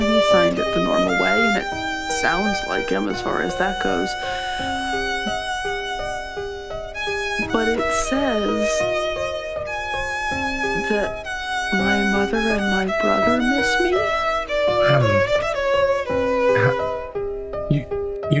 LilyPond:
\new Staff \with { instrumentName = "violin" } { \time 4/4 \tempo 4 = 112 d''4 dis''4 f''4 g''4~ | g''4.~ g''16 fis''2~ fis''16~ | fis''1~ | fis''4 gis''4 fis''8 e''8 dis''4~ |
dis''2 gis''2~ | gis''4 fis''2 gis''8 fis''8 | e''4 fis''4 e''4 d''4 | cis''8 d''16 e''16 cis''4 b'2 | }